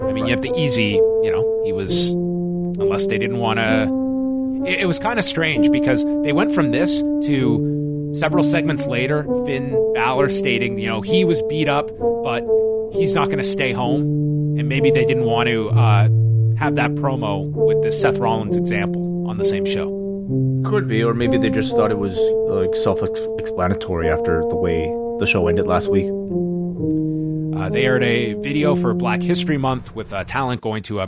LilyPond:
\new Staff \with { instrumentName = "tuba" } { \time 4/4 \tempo 4 = 65 c'8 b8 a4 f4 g4 | c'4 cis'4 d'2 | d4 d'8 cis'8 b8 a8 g4 | a4 ais8 a8 g4 d4 |
a4 a,4 d4 a8 g8 | f4 g4 c4 c'8 ais8 | a2 ais4. gis8 | g8 f8 dis4 gis4 f4 | }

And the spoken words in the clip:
I mean, Right. you have the easy. You know, he was unless they didn't want to. It, it was kind of strange because they went from this to several segments later. Finn Balor stating, you know, he was beat up, but he's not going to stay home, and maybe they didn't want to uh, have that promo with this Seth Rollins example on the same show. Could be, or maybe they just thought it was like self-explanatory after the way the show ended last week. Uh, they aired a video for Black History Month with uh, talent going to uh,